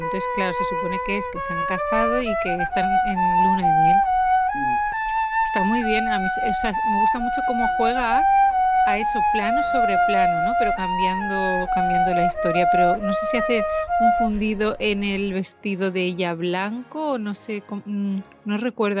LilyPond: \new Staff \with { instrumentName = "flute" } { \time 4/4 \tempo 4 = 134 b'2. cis''4 | d''4 e''8 fis''16 g''16 fis''4 a''4 | g''4 fis''4 gis''4 a''4~ | a''4 fis''2 a''4 |
fis''2 g''4 fis''4 | gis''4 f''2. | ais''4 gis''4 fis''4 f''8 dis''8 | f''4 dis''2 f''4 | }